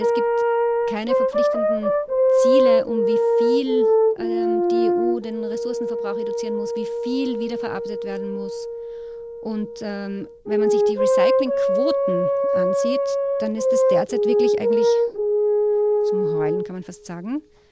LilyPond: \new Staff \with { instrumentName = "horn" } { \time 4/4 \tempo 4 = 115 ais'2 c''8 d''8 dis''8 d''8 | c''4. ais'4. a'4 | f'2 ais'2~ | ais'1~ |
ais'1 | gis'4 c''4 cis''2~ | cis''2 c''4 gis'4 | ais'4 gis'2. | }